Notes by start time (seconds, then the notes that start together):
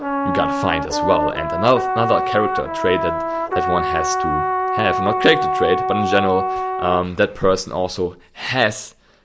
0.00 C#4
0.89 D4
1.34 E4
1.75 F#4
2.64 E4
3.51 F#4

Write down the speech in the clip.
you gotta find as well. And another another character trait that that one has to have, not character trait, but in general, um, that person also has